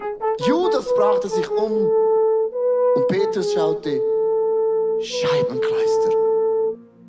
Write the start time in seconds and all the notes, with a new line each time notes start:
0.00 G#4
0.20 A4
0.40 B4
0.62 A4
0.86 B4
1.29 A4
1.47 G#4
1.68 A4
2.52 B4
3.16 A4
3.37 G#4
3.82 A4
5.10 B4
5.51 A4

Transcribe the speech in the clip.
Judas brachte sich um und Petrus schaute, Scheibenkleister.